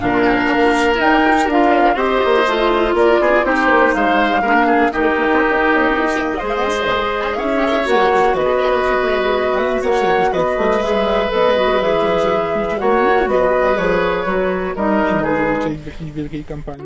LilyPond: <<
  \new Staff \with { instrumentName = "flute" } { \time 4/4 \tempo 4 = 122 f''2 g''4 f''4 | dis''2 d''4 c''4 | f''2 dis''2~ | dis''2. e''4 |
fis''4 dis''2~ dis''8 e''8 | fis''4 dis''4 e''4 dis''4 | e''2 fis''4 dis''4 | cis''2 dis''4 b'4 | }
  \new Staff \with { instrumentName = "oboe" } { \time 4/4 ais'1 | c''2 ais'8 gis'8 g'4 | c''4 ais'8 gis'8 g'2~ | g'4 c''2 cis''4~ |
cis''4 b'2. | cis''4 b'2.~ | b'2 cis''4 b'4~ | b'2 ais'4 gis'4 | }
  \new Staff \with { instrumentName = "clarinet" } { \time 4/4 d'2 dis'4 f'4 | g'4 f'2 dis'4~ | dis'4 d'4 dis'2~ | dis'4 gis'2. |
fis'1~ | fis'2 gis'4 a'8 fis'8 | gis'2 fis'2 | gis'4 fis'4 dis'2 | }
  \new Staff \with { instrumentName = "bassoon" } { \time 4/4 ais,4 ais4 dis'4 d'4 | c'8 ais8 a4 ais8 b8 c'8 ais8 | gis4 ais4 dis2~ | dis4 gis2 cis'4 |
ais4 b2. | ais4 b8 a8 gis4 b4 | e2 ais4 b4 | f4 fis4 g4 gis4 | }
>>